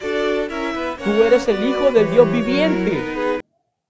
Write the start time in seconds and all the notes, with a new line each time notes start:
0.00 D4 F#4 A4 D5
0.48 C#4 E4 A#4 E5
0.75 B3 B4
0.97 A#3 C#4 C#5 F#5
1.45 B3 F#4 B4 D5
1.94 E3 G4 C#5
2.42 F#3 F#4 A#4
2.65 E4
2.91 B3 D#4 B4
3.15 G#4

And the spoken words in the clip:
Tú eres el Hijo del Dios viviente